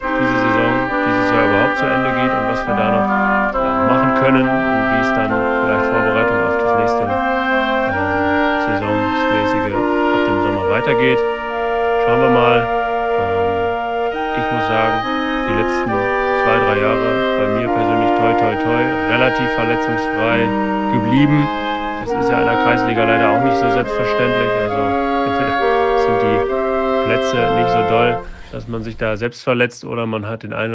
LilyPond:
<<
  \new Staff \with { instrumentName = "flute" } { \time 4/4 \tempo 4 = 68 c''4 d''4 dis''4 d''4 | c''4 e''4 c''4 d''4 | g''2 a''4 ais''4~ | ais''4 f''2. |
g''4 gis''4 g''4 dis''4 | f''4 g''2 ais''4 | gis''4 fis''4 f''4 dis''4 | f''2 e''4 f''4 | }
  \new Staff \with { instrumentName = "oboe" } { \time 4/4 g'2.~ g'8 f'8 | e'4 g'4 f'2 | c''4 ais'4 c''4 ais'4 | d''1 |
dis''2 d''4 c''4 | ais'1 | c''4 ais'4 gis'8 ais'8 c''4 | cis''2 c''2 | }
  \new Staff \with { instrumentName = "clarinet" } { \time 4/4 dis'4 d'4 c'4 b4 | c'2.~ c'8 ais8~ | ais8 a8 d'4 dis'4 f'4 | ais'1~ |
ais'4 dis'8 f'8 g'2 | f'4 dis'2.~ | dis'4 cis'8 dis'8 f'8 g'8 gis'4~ | gis'4 g'2 a'4 | }
  \new Staff \with { instrumentName = "bassoon" } { \time 4/4 c'4 b4 c'4 g4 | c2 a4 ais4 | c'4 d'4 c'4 d'4 | ais1 |
dis'4 c'4 b4 c'4 | d'4 dis'2 g4 | gis4 ais8 c'8 cis'4 gis4 | cis'4 ais4 c'4 f4 | }
>>